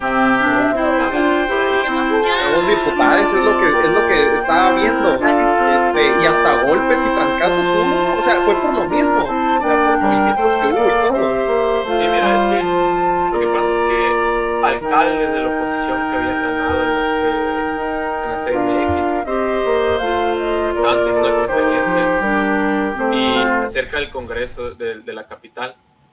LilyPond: <<
  \new Staff \with { instrumentName = "flute" } { \time 4/4 \tempo 4 = 81 e''4 g''2 a''4~ | a''4 g''2 f''4 | g''2 a''2 | ais''8 a''8 g''4. f''8 e''4 |
f''4 a''4 ais''2 | g''1~ | g''4 f''4 dis''4 f''8 dis''8 | d''4 c''4 ais'4 c''4 | }
  \new Staff \with { instrumentName = "oboe" } { \time 4/4 g'4 c''2. | d''2 c''8 ais'8 a'4 | d''4 c''2. | ais'8 c''8 d''8 ais'8 c''8 d''8 c''4~ |
c''2 d''2 | ais'1~ | ais'2 c''2 | ais'8 a'8 g'2~ g'8 f'8 | }
  \new Staff \with { instrumentName = "clarinet" } { \time 4/4 c'8 d'8 e'8 f'8 g'8 e'8 f'4~ | f'2 e'4 f'4~ | f'4 e'4 f'2~ | f'8 e'8 d'4 a'4 g'4 |
f'1 | dis'1~ | dis'4 f'4 g'4 f'4~ | f'4 dis'4 d'4 c'4 | }
  \new Staff \with { instrumentName = "bassoon" } { \time 4/4 c4 c'8 d'8 e'8 c'8 f'8 e'8 | d'8 c'8 ais4 c'4 d'8 c'8 | ais4 c'4 f4 f'8 e'8 | d'8 c'8 ais8 g8 a8 ais8 c'8 ais8 |
a8 g8 f4 ais2 | dis1 | dis'4 d'4 c'8 ais8 a4 | ais4 dis8 f8 g4 a4 | }
>>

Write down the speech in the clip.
nuevos diputados por ahí. ¡Qué emoción! Nuevos diputados, es lo que, es lo que estaba viendo. Este, y hasta golpes y trancazos hubo, ¿no? O sea, fue por lo mismo. O sea, por movimientos que hubo y todo. Sí, mira, es que lo que pasa es que alcaldes de la oposición que habían ganado en las, eh, en la CMX estaban teniendo una conferencia y cerca del Congreso de, de la capital.